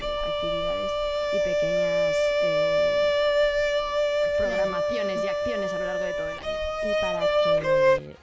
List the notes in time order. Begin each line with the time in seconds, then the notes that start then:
0.00 D5
6.43 D#5
7.20 D5
7.63 C5